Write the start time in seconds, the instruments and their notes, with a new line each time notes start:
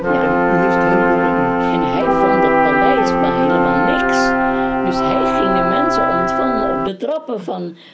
0.00 bassoon F3, clarinet C4, oboe F4, flute A4
1.97 bassoon E3, flute G4, oboe G4
2.96 bassoon F3, flute A4
3.46 oboe F4
3.98 bassoon C3, flute G4
4.94 oboe E4